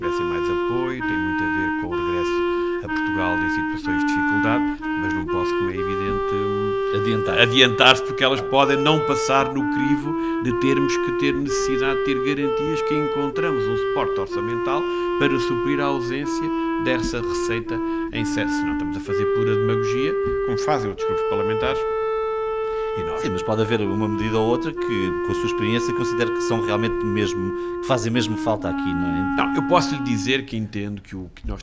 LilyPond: \new Staff \with { instrumentName = "clarinet" } { \time 4/4 \tempo 4 = 63 f'4 dis'4 f'4 dis'4 | d'4 dis'8 f'8 g'2~ | g'4 a'4 d'8 e'8 f'4 | g'4 a'4 g'4 f'4~ |
f'4 e'4 f'8 e'8 d'4 | g'2 a'2~ | a'4 e'4 f'2~ | f'4. dis'8 cis'2 | }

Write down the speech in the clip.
merecem mais apoio, tem muito a ver com o regresso a Portugal em situações de dificuldade, mas não posso, como é evidente, adiantar-se, adiantar porque elas podem não passar no crivo de termos que ter necessidade de ter garantias que encontramos um suporte orçamental para suprir a ausência dessa receita em excesso. Senão estamos a fazer pura demagogia, como fazem outros grupos parlamentares, e nós... Sim, mas pode haver uma medida ou outra que, com a sua experiência, considere que são realmente mesmo, que fazem mesmo falta aqui, não é? Não, eu posso lhe dizer que entendo que o que nós